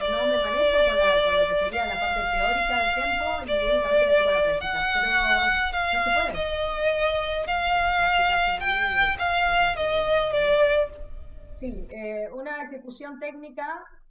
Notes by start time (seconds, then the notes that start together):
0.00 D5
1.72 F5
3.48 D5
4.60 F#5
5.72 F5
6.34 D#5
7.46 F5
8.59 G5
9.19 F5
9.76 D#5
10.32 D5